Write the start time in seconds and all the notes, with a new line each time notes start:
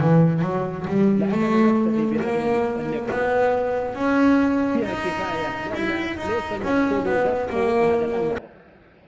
0.00 E3
0.41 F#3
0.87 G3
1.32 A3
2.20 A#3
3.10 B3
3.94 C#4
4.83 D#4
5.74 E4
6.16 D#4
6.63 C#4
7.05 B3
7.49 A#3